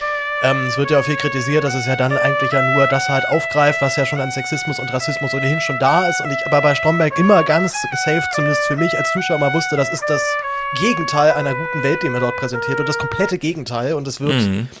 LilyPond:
\new Staff \with { instrumentName = "trumpet" } { \time 4/4 \tempo 4 = 144 d''2 cis''2 | fis''4 d''4 e''4 fis''4 | e''2 fis''2 | e''2 fis''4 e''4~ |
e''4 cis''4 e''8 gis''8 fis''4 | d''4 e''4 fis''4. e''8 | d''4 cis''2 b'4~ | b'2 ais'2 | }